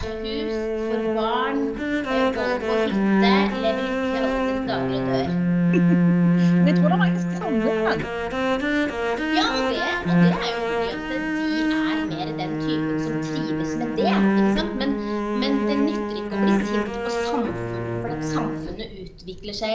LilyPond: \new Staff \with { instrumentName = "cello" } { \time 4/4 \tempo 4 = 103 a2. d'8 c'8 | b8 a8 g4 c'2 | c4 f2.~ | f8. a4 ais8 c'8 d'8 ais8 dis'16~ |
dis'16 c'8 f'8 f8 ais4 dis'4~ dis'16~ | dis'8. dis2.~ dis16 | g4 gis2. | g8 gis8 ais4 ais,4 dis4 | }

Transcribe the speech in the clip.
seg hus, får barn, eh, Volvo hytte, lever lykkelig alle sine dager og dør. Men jeg tror det er mange som savner den. Ja, og det, og det er jo fordi at de er mer den typen som trives med det. ikke sant? Men, men det nytter ikke å bli sint på samfunnet for at samfunnet utvikler seg